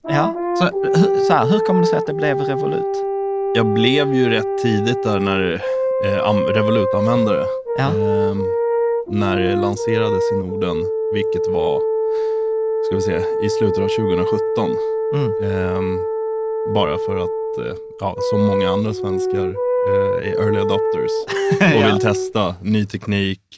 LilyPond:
\new Staff \with { instrumentName = "horn" } { \time 4/4 \tempo 4 = 86 e'8 f'8 g'4 a'4 g'4~ | g'1 | c''2. ais'16 a'8. | ais'4 f'4 ais'4 a'4~ |
a'1~ | a'1~ | a'2 b'4 fis'4 | b'4 a'4. g'8 fis'4 | }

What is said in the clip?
Ja. Så, hur- så här, hur kommer det sig att det blev Revolut? Jag blev ju rätt tidigt där när eh, Revolut-användare. Ja. Eh, när det lanserades i Norden, vilket var ska vi se, i slutet av 2017. Mm. Eh, bara för att, eh, ja, som många andra svenskar, eh, är early adopters och Ja. vill testa ny teknik.